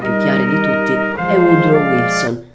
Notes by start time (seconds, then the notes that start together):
0.00 G3 D#4 A#4 D#5
1.17 F3 G#3 C5 F5
1.73 D5